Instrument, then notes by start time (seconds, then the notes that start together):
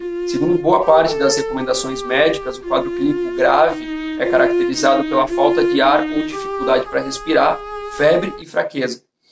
viola
0.00 F4
0.82 G4
1.05 A4
1.57 G4
2.62 F4
3.68 D#4
4.22 F4
4.72 D#4
5.29 F4
5.78 D#4
6.31 G4
6.84 G#4